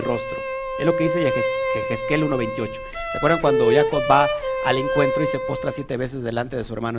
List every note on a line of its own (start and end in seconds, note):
0.00 2.93 C5
2.93 3.42 E5
3.44 3.92 A4
3.92 4.40 D5
4.40 5.87 C5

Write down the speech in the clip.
rostro. Es lo que dice Jezquel 1.28. ¿Se acuerdan cuando Jacob va al encuentro y se postra siete veces delante de su hermano